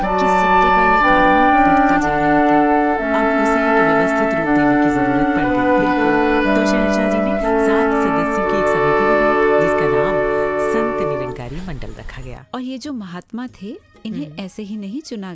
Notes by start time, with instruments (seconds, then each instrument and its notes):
0.00 bassoon F#3, clarinet F#4, oboe D5, flute A5
0.99 bassoon B3, clarinet D4, flute G5
1.51 bassoon C#4
1.98 bassoon D4, oboe A4, flute F#5
2.97 bassoon A3, clarinet C#4, flute E5
4.43 bassoon D4, clarinet D4, flute F#5
4.93 bassoon C#4
5.42 bassoon B3, oboe B4
5.95 bassoon A3
6.43 bassoon G3, flute E5
7.39 bassoon A3, clarinet C#4, oboe A4
7.90 flute D5
8.41 bassoon D3, clarinet F#4